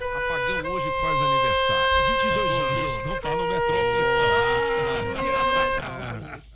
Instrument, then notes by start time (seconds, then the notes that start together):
oboe
0.00 B4
0.63 C5
3.23 A#4
5.16 C5